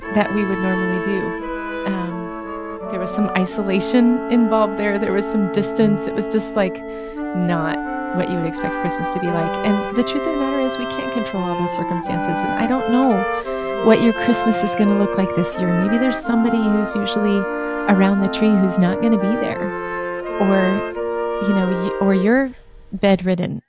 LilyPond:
<<
  \new Staff \with { instrumentName = "flute" } { \time 4/4 \tempo 4 = 86 cis''2 b'4 cis''4 | d''4 e''2.~ | e''2~ e''16 fis''4.~ fis''16~ | fis''16 g''2 e''4.~ e''16~ |
e''16 a''4 g''4 f''4 e''8.~ | e''16 f''4 d''4 dis''4 f''8 dis''16~ | dis''16 d''4.~ d''16 dis''4 d''4 | c''4 dis''4 d''4 c''4 | }
  \new Staff \with { instrumentName = "oboe" } { \time 4/4 a'2 b'4 a'4~ | a'1~ | a'1~ | a'16 g'4 b'4 c''4.~ c''16~ |
c''4~ c''16 b'4 c''8 d''8 c''8.~ | c''4.~ c''16 ais'8 a'8 g'8 f'8.~ | f'2.~ f'8 g'8 | a'4 c''4 ais'2 | }
  \new Staff \with { instrumentName = "clarinet" } { \time 4/4 e'1 | a8 b8 cis'2.~ | cis'2~ cis'16 d'4.~ d'16~ | d'4~ d'16 g'2~ g'8.~ |
g'16 f'8 e'8 d'4 a'4 g'8.~ | g'16 f'2 dis'4 c'8.~ | c'16 ais8. d'4 c'4 d'8 dis'8 | f'2. g'4 | }
  \new Staff \with { instrumentName = "bassoon" } { \time 4/4 a,4 a4 gis4 a8 gis8 | fis4 a2.~ | a2~ a16 d'4 c'8.~ | c'16 b4 g4 c'4 c8.~ |
c16 f4 g4 a8 ais8 c'8 ais16~ | ais16 a8 f8 ais4 c'4 a8.~ | a16 ais4.~ ais16 a4 ais4 | f4 a4 ais4 dis4 | }
>>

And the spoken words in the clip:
that we would normally do. Um, there was some isolation involved there, there was some distance. It was just like not what you would expect Christmas to be like. And the truth of the matter is, we can't control all the circumstances. And I don't know what mm-hmm. your Christmas is going to look like this year. Maybe there's somebody who's usually around the tree who's not going to be there or you know or you're bedridden